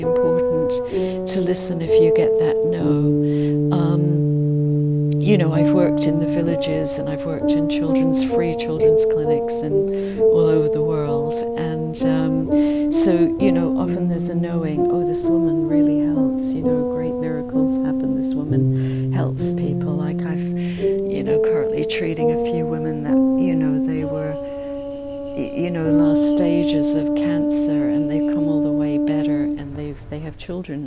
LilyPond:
\new Staff \with { instrumentName = "tuba" } { \time 4/4 \tempo 4 = 65 b4 fis4 a4 d4~ | d2 d'4 cis'4 | d'8 c'8 ais8 a8 ais8 g8 a4 | ais4 c'8 d'8 e'8 c'8 f4 |
f'8 e'8 d'8 c'8 b4 c'4 | c4 f4. g8 a4 | ais4 c'4 cis'2 | d'1 | }